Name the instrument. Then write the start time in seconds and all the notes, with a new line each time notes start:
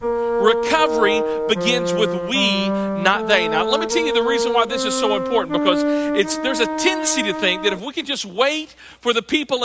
bassoon
0.01 A#3
0.76 D#3
1.54 F3
2.32 G3
3.12 A3
3.89 A#3
4.68 C4
5.48 D4
6.23 D#4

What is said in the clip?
Recovery begins with we, not they. Now, let me tell you the reason why this is so important because it's, there's a tendency to think that if we can just wait for the people